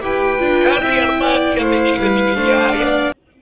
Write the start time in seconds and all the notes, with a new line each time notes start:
0.00 E4 G4 B4 G5
0.38 D4 F4
0.80 C4 E4 E5
1.19 B3 D5
1.58 A3 C5 F5
1.97 G3 B4
2.35 A3 D4 C5
2.76 B3 D5